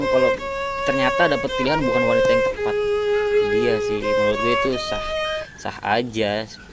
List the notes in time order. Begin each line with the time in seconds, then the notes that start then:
0.00 C5
0.38 C#5
1.48 C5
1.65 A#4
1.80 C5
2.56 G#4
4.01 C5
4.33 C#5
4.72 D#5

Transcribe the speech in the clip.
Kalau ternyata dapat pilihan bukan wanita yang tepat. Itu dia sih. Menurut gue itu sah sah aja.